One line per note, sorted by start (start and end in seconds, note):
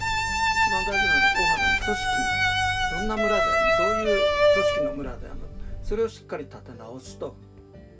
0.00 0.91 A5
0.92 1.35 G5
1.35 1.56 A5
1.56 1.79 G5
1.81 3.16 F#5
3.16 4.05 E5
4.05 4.95 D5